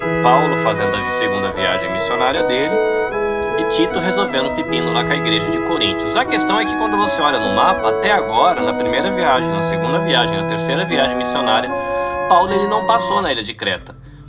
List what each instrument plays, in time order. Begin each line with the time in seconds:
0.00 tuba E3, trombone G#4, horn B4, trumpet E5
0.74 trombone F#4, trumpet D#5
0.81 tuba B3
1.53 tuba C#4, trombone E4, trumpet E5
1.96 horn A#4
2.33 tuba B3, trombone D#4, horn B4, trumpet F#5
2.69 tuba A3
3.10 tuba G#3, trombone E4, trumpet G#5
3.50 tuba A3
3.89 tuba B3, trumpet F#5
4.28 trombone D#4, trumpet E5
4.65 tuba E3, trombone G#4
5.44 tuba E4
6.24 tuba D#4, trombone F#4, trumpet F#5
6.62 trumpet G#5
7.00 tuba C#4, trombone E4, horn C#5
7.43 tuba B3
7.78 tuba A3, trumpet F#5
8.57 tuba B3, trombone D#4, horn B4
9.34 tuba E3, trombone E4, trumpet G#5
10.90 tuba B3, trombone F#4, horn D#5
11.66 tuba C#4, trombone F4, horn C#5
12.45 tuba F#3, trombone F#4, trumpet A#5
12.85 trombone F4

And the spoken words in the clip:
Paulo fazendo a segunda viagem missionária dele e Tito resolvendo o pepino lá com a igreja de Coríntios. A questão é que quando você olha no mapa, até agora, na primeira viagem, na segunda viagem, na terceira viagem missionária, Paulo ele não passou na ilha de Creta.